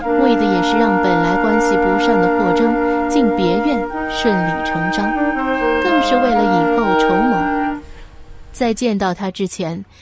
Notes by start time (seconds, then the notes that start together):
0.00 A#3 D4 A#4 F5
3.88 D#4 G5
5.14 D4
5.34 C4 C5
5.59 A#3
5.83 G#3 F5
6.33 A#3 D4 A#4
6.80 D#3 D#4 G5
7.32 D4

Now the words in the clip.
为的也是让本来关系不善的霍征进别院顺理成章，更是为了以后筹谋。在见到他之前，